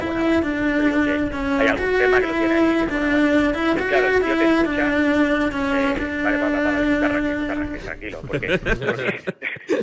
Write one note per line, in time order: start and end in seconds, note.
0.00 0.42 E4
0.42 1.31 D4
1.32 1.76 C#4
1.78 2.21 F#4
2.21 2.87 E4
2.89 3.54 D4
3.54 3.76 E4
3.79 4.21 F#4
4.21 4.65 E4
4.65 5.52 D4
5.52 5.96 C#4
5.98 7.75 D4